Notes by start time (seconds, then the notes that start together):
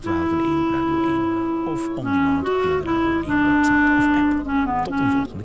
0.03 E4
2.02 C#4
2.42 F#4
2.83 E4
3.26 D4
4.45 C#4
4.65 B3
4.88 C#4